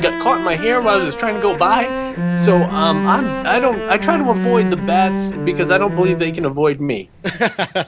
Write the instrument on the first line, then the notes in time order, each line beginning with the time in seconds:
cello
0.00 E4
0.56 D4
0.82 C4
1.08 A#3
1.59 C4
2.16 F3
2.68 G3
3.20 C4
3.46 B3
3.73 A3
3.99 G3
4.24 F#3
4.78 G3
5.34 D3
5.86 E3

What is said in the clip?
got caught in my hair while I was trying to go by. So um, I'm I don't I try to avoid the bats because I don't believe they can avoid me.